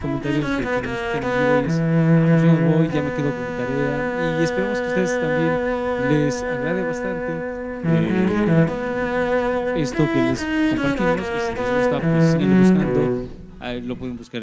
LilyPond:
\new Staff \with { instrumentName = "cello" } { \time 4/4 \tempo 4 = 145 e'8 dis'8 cis'8 b8 ais4 b4 | e2. b4~ | b1~ | b1~ |
b2. e8 fis8 | gis8 e8 b2. | e'4 dis'4 cis'8 b8 ais4 | b4 e4 fis4 b,4 | }